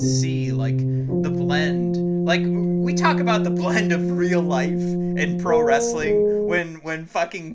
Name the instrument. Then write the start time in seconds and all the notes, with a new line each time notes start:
tuba
0.00 C3
1.10 F3
5.45 A#3
6.02 G#3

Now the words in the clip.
see like the blend. Like we talk about the blend of real life and pro wrestling when when fucking